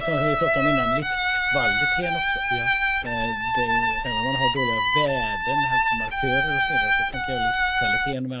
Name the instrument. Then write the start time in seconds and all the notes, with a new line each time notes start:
violin
0.00 E5
1.01 F#5
2.02 G5
3.05 A5
4.04 A#5
4.55 B5
5.07 A5
6.10 G5
7.12 F#5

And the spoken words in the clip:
som vi pratade om innan, livskvaliteten också. Ja. Eh, Det även om man har dåliga värden, hälsomarkörer och så vidare, så tänker jag livskvaliteten med